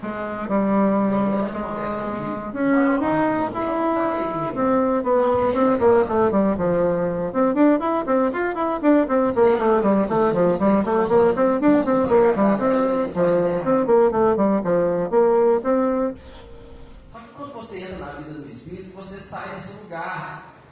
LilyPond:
\new Staff \with { instrumentName = "bassoon" } { \time 4/4 \tempo 4 = 119 gis4 g2 gis4~ | gis4 cis'4 dis'4 e'4~ | e'4 c'4 b4 c'8 ais8 | a8 g8 f4. c'8 d'8 e'8 |
c'8 f'8 e'8 d'8 c'8 ais8 a8 g8 | a8 f8 g8 a8 ais8 c'8 d'8 c'8 | ais8 g8 c'4 f4 c'8 ais8 | a8 g8 f4 ais4 c'4 | }